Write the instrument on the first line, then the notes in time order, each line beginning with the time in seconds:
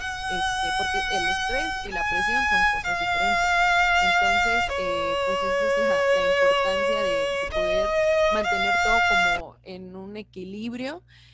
violin
0.00 F#5
1.91 G#5
2.83 F5
4.68 C#5
7.51 D#5
8.43 F5